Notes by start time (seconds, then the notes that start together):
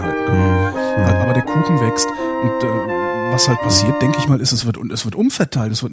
0.00 D#4 G4 A#4 G5
0.36 D4 F4
0.71 C4 D#4 C5 G#5
1.43 D4 F4 A#4 A#5
2.16 C4 E4 C5
2.86 F4 A5
3.56 D4 D5 A#5